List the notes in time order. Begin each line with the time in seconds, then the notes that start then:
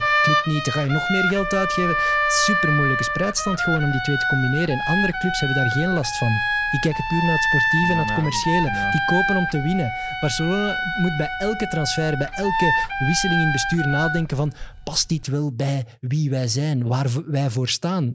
0.00 D5
0.42 D#5
0.88 F5
1.34 D5
3.36 D#5
3.57 F5
3.79 F#5
4.68 G#5
5.12 F#5
6.02 G#5
6.90 A5
8.23 B5
8.33 A#5
8.44 A5
8.66 G5
9.53 F#5
12.32 G5
12.43 A5
12.89 G5
13.77 F#5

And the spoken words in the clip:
Het lukt niet, dan ga je nog meer geld uitgeven. Super moeilijke spreidstand gewoon om die twee te combineren. En andere clubs hebben daar geen last van. Die kijken puur naar het sportieve en het commerciële. ja. Die kopen om te winnen. Barcelona moet bij elke transfer, bij elke wisseling in het bestuur nadenken van past dit wel bij wie wij zijn, waar wij voor staan?